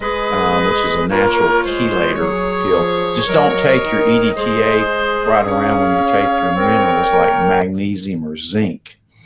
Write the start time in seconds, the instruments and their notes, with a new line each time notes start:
0.00 bassoon G#3, clarinet G#4, oboe B4, flute D#5
1.08 bassoon A#3, clarinet F4, oboe A#4, flute C#5
1.64 bassoon G#3, oboe C5
2.14 bassoon F#3, clarinet G#4, oboe C#5
2.70 bassoon F3
3.25 bassoon F#3, clarinet A#4, flute D#5
3.82 bassoon D#3
4.35 bassoon G#3, clarinet G#4, oboe C5
5.44 bassoon C#4, oboe C#5, flute F5
6.53 bassoon C4, clarinet A#4, flute G5
7.11 bassoon A#3